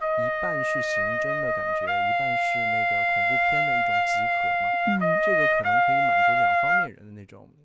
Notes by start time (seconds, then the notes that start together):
0.00 D#5
1.87 F5
5.00 D#5
5.64 F5